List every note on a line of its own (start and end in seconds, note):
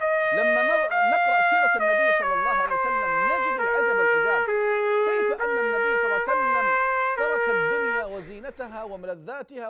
0.00 0.90 D#5
0.90 1.79 F5
1.79 2.22 D#5
2.22 2.67 C#5
2.69 3.58 C5
3.58 4.47 A#4
4.47 5.36 G#4
5.39 6.27 A#4
6.27 7.16 C5
7.16 8.06 A#4